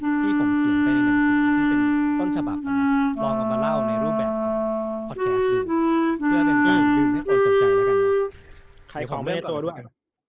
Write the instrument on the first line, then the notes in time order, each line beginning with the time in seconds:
clarinet
0.00 D4
2.62 C#4
3.15 A3
5.15 F#4
5.65 E4
6.17 D4
7.25 G4